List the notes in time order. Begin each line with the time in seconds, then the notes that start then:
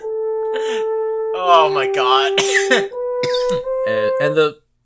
0.00 A4
1.43 G4
2.91 B4
3.63 C5